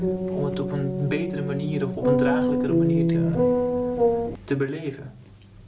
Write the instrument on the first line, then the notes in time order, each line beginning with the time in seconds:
tuba
0.00 F#3
2.02 B3
2.68 E3
3.35 B3
3.97 A#3